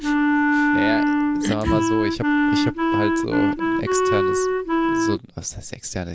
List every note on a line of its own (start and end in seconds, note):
0.00 1.62 D4
1.62 2.17 E4
2.19 2.74 D4
2.74 3.27 E4
3.27 3.54 D4
3.56 3.83 E4
3.83 4.64 F#4
4.64 5.17 E4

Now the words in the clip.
Naja, sagen wir mal so, ich habe ich hab halt so ein externes, so, was heißt externes?